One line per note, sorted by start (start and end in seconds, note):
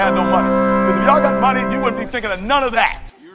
0.00 2.09 C3
0.00 2.07 G3
0.00 2.08 E4
0.00 2.09 C5